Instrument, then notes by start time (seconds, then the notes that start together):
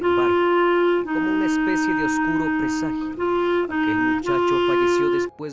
clarinet
0.00 F4
1.04 D#4
3.16 F4
3.67 D#4
4.23 F4